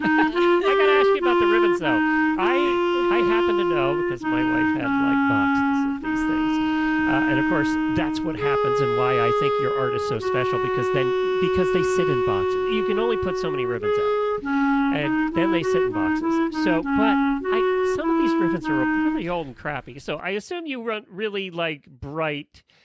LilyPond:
\new Staff \with { instrumentName = "clarinet" } { \time 4/4 \tempo 4 = 100 dis'8 f'8 g'4 f'4 dis'4 | f'2. dis'4 | cis'2 dis'2~ | dis'2 gis'2~ |
gis'4 fis'2.~ | fis'2. gis'4 | cis'4 dis'8 e'8 fis'8 dis'8 e'8 dis'8 | cis'4 fis'4 e'4 dis'4 | }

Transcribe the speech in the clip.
Uh, I got to ask you about the ribbons, though. I I happen to know because my wife had like boxes of these things, uh, and of course that's what happens, and why I think your art is so special because then because they sit in boxes. You can only put so many ribbons out, and then they sit in boxes. So, but I some of these ribbons are really old and crappy. So I assume you run really like bright